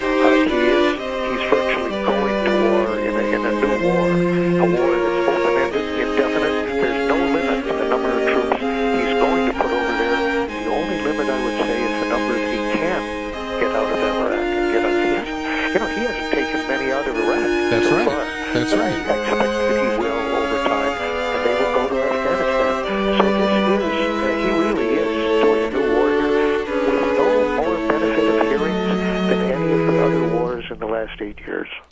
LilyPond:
<<
  \new Staff \with { instrumentName = "violin" } { \time 4/4 \tempo 4 = 63 c''8 d''8 dis''4 d''4 c''4~ | c''4 cis''4 dis''4 f''4 | dis''4 f''4 g''4 gis''4~ | gis''2 dis''4 f''4 |
g''2 gis''4 fis''4~ | fis''4 f''2 e''4 | d''4 e''4 cis''4 a'4 | b'4 cis''4 dis''4 b'4 | }
  \new Staff \with { instrumentName = "violin" } { \time 4/4 g'8 b'8 c''4 b'4 c''4~ | c''4 ais'4 gis'2 | g'4 gis'4 ais'4 c''4~ | c''2. ais'4~ |
ais'1 | c''4 cis''4 d''4 c''4 | b'2 a'4 fis'4 | gis'4 a'2 gis'4 | }
  \new Staff \with { instrumentName = "viola" } { \time 4/4 dis'8 f'8 g'4. f'8 dis'4 | f'2 dis'4 cis'8. c'16 | ais4 c'4 cis'4 dis'4~ | dis'2 gis'4 f'4 |
dis'2 f'4 dis'4 | gis'2. g'4~ | g'4 e'2 d'4~ | d'4 e'4 a4 e'4 | }
  \new Staff \with { instrumentName = "cello" } { \time 4/4 dis'8 d'8 c'4 g4 gis4 | f4 ais4 c'4 cis'4~ | cis'4 c'4 ais4 gis4~ | gis2 c'4 d'4 |
dis'2 d'4 dis'4 | gis4 cis'4 b4 c'4 | g4 gis4 a4 d'4 | cis'8 b8 a4 fis4 e4 | }
>>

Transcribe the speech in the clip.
Uh, he is he's virtually going to war in a, in a new war, a war that's open-ended, indefinite. There's no limit to the number of troops he's going to put over there. The only limit I would say is the number that he can get out of Iraq and get on. He has, you know, he hasn't taken many out of Iraq That's so right. far. That's right. but right. I expect that he will over time, and they will go to Afghanistan. So this is uh, he really is doing a new war here. With no more benefit of hearings than any of the other wars in the last eight years.